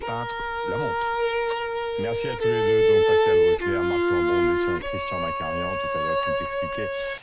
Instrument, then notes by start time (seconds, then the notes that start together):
violin
0.01 A#4
2.39 A4
3.60 F4
4.81 C#5